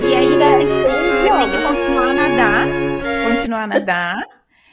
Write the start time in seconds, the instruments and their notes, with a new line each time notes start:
0.00 cello C#3, viola F4, violin G#4 C#5
0.65 viola F#4, violin D#5
0.85 cello C#4, viola G#4, violin C#5 F5
1.08 cello C4
1.30 cello A#3, viola C#4, violin F#5
1.52 viola D#4
1.72 viola F4, violin G#5
2.18 cello C#3
3.00 cello C#4, viola A#4, violin F5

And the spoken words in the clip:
E, e aí você tem, que, tem um você tem que continuar a nadar, continuar a nadar.